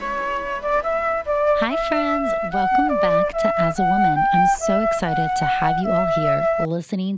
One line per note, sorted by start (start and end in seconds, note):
0.00 0.61 C#5
0.61 0.82 D5
0.83 1.24 E5
1.25 1.67 D5
1.69 2.50 E5
2.50 2.89 F#5
2.89 3.30 D5
3.32 3.74 E5
3.75 4.15 F#5
4.15 4.57 G5
4.59 5.01 E5
5.03 5.83 F#5
5.83 6.65 E5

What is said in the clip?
Hi, friends. Welcome back to As a Woman. I'm so excited to have you all here listening